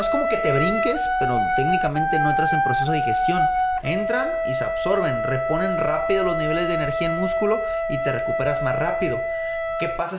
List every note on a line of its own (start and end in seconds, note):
0.00 0.94 E5
0.94 1.89 F#5
1.94 2.84 G5
2.84 3.79 F#5
3.82 10.00 E5